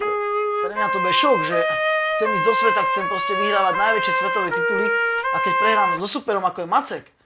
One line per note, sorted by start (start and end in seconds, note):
0.00 0.72 G#4
0.75 1.50 C5
1.50 2.25 D#5
2.25 2.99 C5
2.99 3.73 C#5
3.73 4.48 C5
4.50 5.23 A#4
5.23 5.98 C5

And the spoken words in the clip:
pre mňa to bude šok, že chcem ísť do sveta, chcem proste vyhrávať najväčšie svetové tituly a keď prehrám so superom ako je Macek,